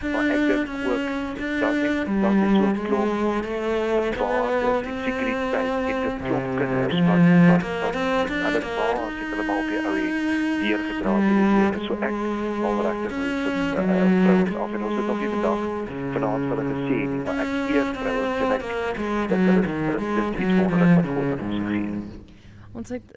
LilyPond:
\new Staff \with { instrumentName = "cello" } { \time 4/4 \tempo 4 = 87 d'4 cis'4 d'4 g4 | gis4 a4 b4 c'4~ | c'4 c4 f4 ais8 c'8 | d'8 ais8 dis'2. |
g4 gis2 cis'4 | fis4 gis2 cis4~ | cis4 cis'4 c'4 ais8 gis8 | fis8 dis8 gis8 fis8 f8 cis8 gis,4 | }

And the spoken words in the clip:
maar ek dink ook daar's net daar's net so 'n klomp waardes en sekuriteit en 'n klomp kinders wat wat wat hulle ma's het hulle maar op die ou end deurgedra deur die lewe. So ek al regtig my hoed vir mm. uh, vrouens af en ons het nog nie vandag vanaand vir hulle gesê nie, maar ek eer vrouens en ek dink hulle is dis iets wonderlik wat God aan ons gegee het. Ons het